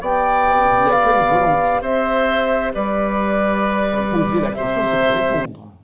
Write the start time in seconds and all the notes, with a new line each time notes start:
0.00 B3 G4 D5 G5
0.91 F5
1.81 C4 C5 E5
2.73 G3 B4 D5
4.53 C3 C5 E5